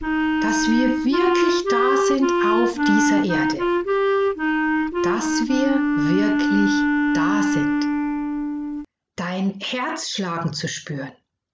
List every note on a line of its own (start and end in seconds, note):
0.01 1.10 D#4
1.10 1.63 F4
1.63 2.18 G4
2.19 2.73 F4
2.74 3.26 D4
3.26 3.53 D#4
3.56 3.84 F4
3.84 4.35 G4
4.35 4.89 D#4
4.91 5.17 F4
5.17 5.44 D#4
5.46 8.85 D4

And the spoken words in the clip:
dass wir wirklich da sind auf dieser Erde. Dass wir wirklich da sind. Dein Herzschlagen zu spüren.